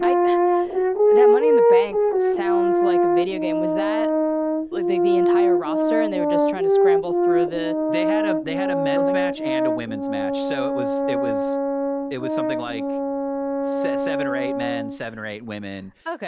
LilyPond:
\new Staff \with { instrumentName = "horn" } { \time 4/4 \tempo 4 = 128 f'4. fis'8 gis'4 ais'4 | gis'8 fis'8 f'2 dis'4~ | dis'2 f'2 | dis'4 d'4 g'4 f'4 |
dis'2 cis'2 | dis'4 cis'2.~ | cis'2 dis'4 cis'4~ | cis'1 | }